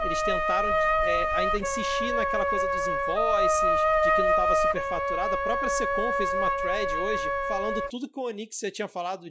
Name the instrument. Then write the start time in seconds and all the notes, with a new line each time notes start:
flute
0.00 D#5
1.61 C#5
3.15 D#5
4.74 C#5